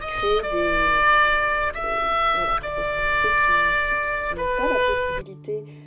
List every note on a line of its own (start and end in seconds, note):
0.00 0.42 D#5
0.42 1.73 D5
1.74 2.60 E5
2.62 4.36 D5
4.36 5.21 B4